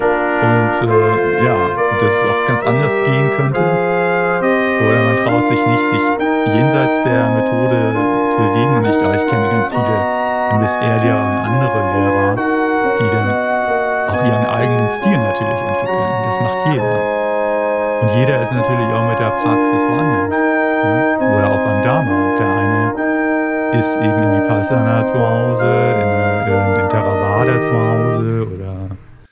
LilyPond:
<<
  \new Staff \with { instrumentName = "trumpet" } { \time 4/4 \tempo 4 = 68 ais'4 c''4 d''4 e''4 | f''4 dis''4 f''4 g''4 | gis''2 fis''4 ais''4 | gis''2 fis''2 |
gis''2 ais''4 gis''4~ | gis''2. g''4 | gis''2 g''2~ | g''4 f''4. dis''4. | }
  \new Staff \with { instrumentName = "horn" } { \time 4/4 f'2 ais'2 | c''2 ais'2 | c''4 ais'2 dis''4~ | dis''4 cis''8 b'8 ais'4 dis''4~ |
dis''4 cis''2 c''4~ | c''4 cis''4 ais'2 | c''4 ais'2. | c''2 ais'2 | }
  \new Staff \with { instrumentName = "trombone" } { \time 4/4 d'4 f'2 g'4 | gis'4 g'4 f'4 dis'4~ | dis'4 f'4 dis'8 f'8 fis'4~ | fis'4 f'4 fis'2~ |
fis'4 f'4 fis'4 dis'4~ | dis'4 f'2 dis'4~ | dis'4 f'4 dis'2~ | dis'2 d'4 g'4 | }
  \new Staff \with { instrumentName = "tuba" } { \time 4/4 ais4 a4 ais4 g4 | f4 c'4 d'4 dis'4 | c'4 d'4 dis'8 cis'8 b4~ | b8 c'8 cis'8 d'8 dis'8 cis'8 b8 ais8 |
b8 gis8 cis'4 fis4 gis4~ | gis4 cis'4 d'4 dis'4 | c'4 d'4 dis'4. d'8 | c'8 ais8 gis4 ais4 dis4 | }
>>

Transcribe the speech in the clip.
Und äh, ja, und dass es auch ganz anders gehen könnte. Oder man traut sich nicht, sich jenseits der Methode zu bewegen. Und ich, ich kenne ganz viele MSR-Lehrer und andere Lehrer, die dann auch ihren eigenen Stil natürlich entwickeln. Das macht jeder. Und jeder ist natürlich auch mit der Praxis woanders. Ja? Oder auch beim Dharma. Der eine ist eben in Vipassana zu Hause, in, der, in Theravada zu Hause oder